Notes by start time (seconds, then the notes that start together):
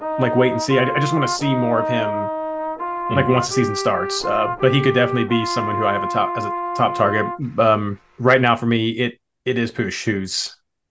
0.00 D#4
0.69 F4
1.40 D#4
2.78 F4
3.50 G4
4.23 F4
4.59 G4
5.29 F4